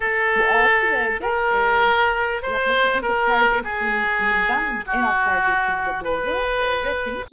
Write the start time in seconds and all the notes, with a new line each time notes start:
0.00 A4
1.22 A#4
2.42 C5
3.01 A#4
3.64 G#4
4.86 F#4
6.04 B4